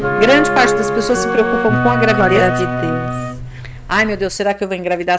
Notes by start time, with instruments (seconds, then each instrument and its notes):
0.00 tuba C#3, viola G#3, oboe F4, flute C#5
1.12 tuba F#3, viola A#3, oboe F#4
1.68 tuba B2, viola B3, flute D#5